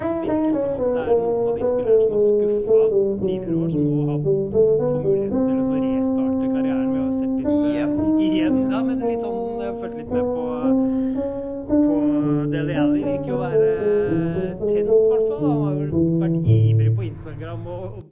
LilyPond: \new Staff \with { instrumentName = "tuba" } { \time 4/4 \tempo 4 = 113 e'8 dis'8 cis'8 b8 ais4 b8 a8 | gis4 a8 g8 fis8 e8 d4 | g8 a8 b8 g8 c'2~ | c'2 d'4 dis'4 |
c'4 ais2 b4 | c'4 cis'4 d'4 d4 | d'8 cis'8 b8 a8 gis8 e8 fis8 gis8 | a4 d4 e4 a,4 | }